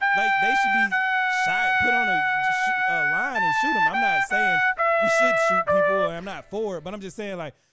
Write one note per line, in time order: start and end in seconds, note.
0.00 0.90 G5
0.90 3.34 F#5
3.34 3.92 A5
3.92 4.27 G5
4.29 4.76 F#5
4.77 5.66 E5
5.66 6.13 D5